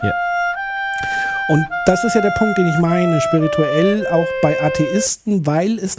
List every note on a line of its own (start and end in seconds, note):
0.00 0.55 F5
0.55 1.68 G5
1.69 2.83 F5
2.84 3.39 E5
3.39 3.95 D5
3.98 5.07 C5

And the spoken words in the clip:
Ja. Und das ist ja der Punkt, den ich meine, spirituell auch bei Atheisten, weil es